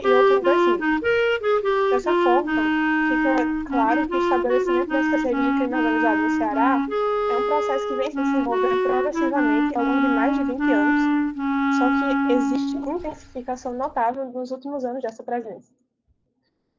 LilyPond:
\new Staff \with { instrumentName = "clarinet" } { \time 4/4 \tempo 4 = 148 g'4 f'4 dis'8 ais'4 gis'8 | g'4 f'4 dis'2~ | dis'4 cis'8 dis'8 f'4 fis'8 f'8 | dis'4 cis'4 dis'2 |
cis'4 gis'2. | cis'4 fis'4. e'8 d'4 | cis'2 d'2 | cis'1 | }